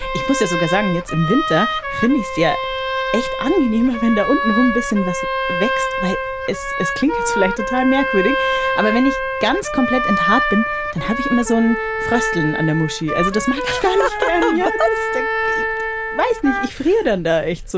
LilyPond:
\new Staff \with { instrumentName = "oboe" } { \time 4/4 \tempo 4 = 115 c''2 dis''4. cis''8 | c''2.~ c''8 cis''8~ | cis''4. c''2~ c''8~ | c''8 cis''4 ais'4 c''4.~ |
c''2~ c''8 d''4.~ | d''4 cis''4 a'2~ | a'4 d''8 cis''8 b'8 a'8 gis'4 | a'2.~ a'8 g'8 | }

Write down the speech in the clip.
ich muss ja sogar sagen, jetzt im Winter finde ich es ja echt angenehmer, wenn da unten rum ein bisschen was wächst, weil es, es klingt jetzt vielleicht total merkwürdig, aber wenn ich ganz komplett enthaart bin, dann habe ich immer so ein Frösteln an der Muschi. Also das mag ich gar nicht gern. Ja, das, ich weiß nicht, ich friere dann da echt so